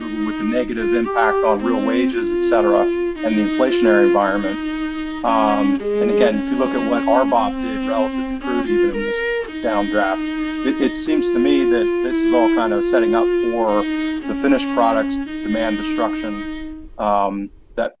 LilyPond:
\new Staff \with { instrumentName = "viola" } { \time 4/4 \tempo 4 = 114 dis'4. f'8 g'4 c'4 | f'2 dis'4 f'4 | dis'2 cis'4 gis4 | cis'2 c'2 |
cis'8 f'8 ais'4 dis'2~ | dis'4 f'2 e'4 | f'2 dis'4 cis'4~ | cis'4 dis'2. | }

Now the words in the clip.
over with the negative impact on real wages, et cetera, and the inflationary environment. Um, and again, if you look at what RBOB did relative to crude, even in this downdraft. It, it seems to me that this is all kind of setting up for the finished products demand destruction um, that